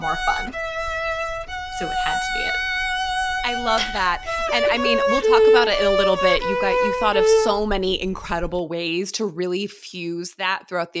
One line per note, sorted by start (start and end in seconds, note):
0.00 0.47 F#5
0.52 1.46 E5
1.46 4.25 F#5
4.25 4.48 E5
4.48 4.72 D5
4.76 5.22 C#5
5.22 5.69 A4
5.71 6.15 D5
6.15 6.39 C#5
6.40 7.11 B4
7.11 7.58 A4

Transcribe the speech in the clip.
more fun. So it had to be it. I love that. And I mean, we'll talk about it in a little bit. You got you thought of so many incredible ways to really fuse that throughout the